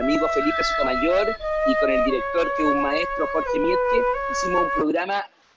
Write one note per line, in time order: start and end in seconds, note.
0.00 1.38 E5
1.39 2.08 D#5
2.08 3.45 C#5
3.45 4.13 B4
4.13 4.82 C#5